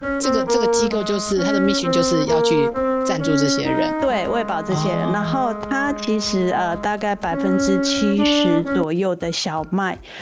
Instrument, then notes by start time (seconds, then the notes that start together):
bassoon
0.01 C#4
0.23 C4
0.46 A#3
0.89 G#3
1.36 C#4
1.82 C4
2.26 A#3
2.73 C4
3.18 C#4
3.64 D#4
4.09 G#3
7.30 C#4
8.16 D4
8.64 C#4